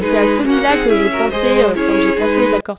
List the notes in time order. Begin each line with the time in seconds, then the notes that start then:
0.00 G#3 D#4 G#4 B4
0.44 A#3 C#4 F#4 F#5
0.66 C4 D#4 G#4
0.87 C#4 E4 E5
1.11 F#4 A#4
1.29 G#3 G#4 C5 D#5
1.74 C#4 E4 G#4 C#5
2.16 G#3 D#4 B4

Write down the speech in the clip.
c'est à celui-là que je pensais euh, quand j'ai pensé aux accords